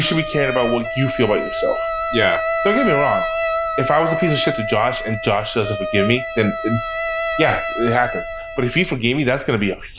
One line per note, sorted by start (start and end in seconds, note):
0.00 0.84 D#5
0.84 5.60 E5
5.62 6.15 D#5
6.15 8.96 E5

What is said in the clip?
should be caring about what you feel about yourself. Yeah. Don't get me wrong. If I was a piece of shit to Josh and Josh doesn't forgive me, then it, yeah, it happens. But if he forgave me, that's going to be a